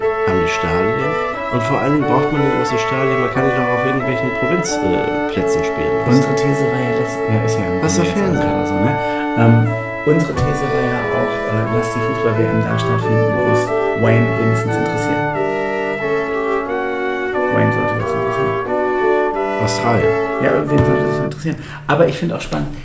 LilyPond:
<<
  \new Staff \with { instrumentName = "trumpet" } { \time 4/4 \tempo 4 = 90 e''2. fis''4 | e''4 d''4 e''4 fis''4 | e''1~ | e''8 fis''2 e''4 d''8~ |
d''4. cis''4 b'8 cis''8 d''8~ | d''8 e''4. fis''4 e''4~ | e''4 fis''4 d''4 cis''4 | d''4 e''2 d''4 | }
  \new Staff \with { instrumentName = "viola" } { \time 4/4 cis''4. d''8 e''4 a'8 b'8 | cis''4 b'4 a'2~ | a'1~ | a'2.~ a'8 b'8~ |
b'4. a'4. g'8 a'8 | fis'8 g'8 a'2 ais'4 | a'8 g'8 fis'2 g'4 | fis'4 b'4 a'8 g'8 fis'4 | }
  \new Staff \with { instrumentName = "trombone" } { \time 4/4 a'2 e'4 fis'8 a'8~ | a'8 g'8 fis'4 e'4 d'4 | cis'1~ | cis'8 d'2 e'4 fis'8~ |
fis'8 e'2. d'8~ | d'4 cis'4 d'2 | cis'2 d'4 e'4 | d'2 cis'4 a4 | }
  \new Staff \with { instrumentName = "tuba" } { \time 4/4 a4. b8 cis'4 d'4 | a4 b4 cis'4 d'4 | a1~ | a8 d'2 cis'4 b8 |
a8 gis4 a4 e4 fis8 | b8 a8 g8 fis8 e8 d8 g4 | a4 ais4 b4 ais4 | b8 a8 g4 a4 d4 | }
>>